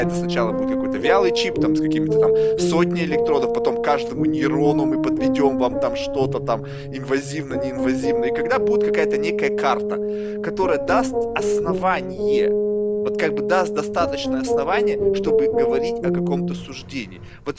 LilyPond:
\new Staff \with { instrumentName = "tuba" } { \time 4/4 \tempo 4 = 116 f4 c'4 ais4 dis4 | a4 f4 ais2 | dis4 dis'4 c'4 cis'4 | cis2~ cis8 cis'8 c'8 ais8~ |
ais8 gis2.~ gis8~ | gis8 cis'8 c'8 ais8 gis8 fis4 gis8~ | gis2. cis'8 c'8 | ais8 gis8 g8 a8 ais4 f4 | }